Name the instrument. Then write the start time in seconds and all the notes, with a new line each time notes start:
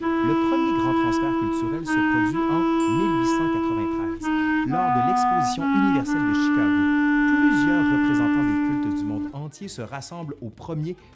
clarinet
0.00 E4
1.85 D#4
2.31 E4
4.20 D#4
4.67 B3
5.56 C#4
6.03 D4